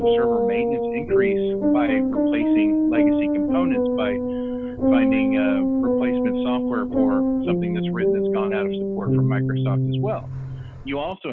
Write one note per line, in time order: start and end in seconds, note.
0.00 1.06 A#3
1.08 1.61 G3
1.61 1.87 D4
1.87 2.13 C4
2.14 2.39 D4
2.39 2.93 D#4
2.94 3.48 D4
3.48 3.72 C4
3.72 4.78 B3
4.81 5.83 C4
5.83 6.90 B3
6.93 7.45 C4
7.45 7.98 F3
7.98 9.04 G3
9.06 10.12 C3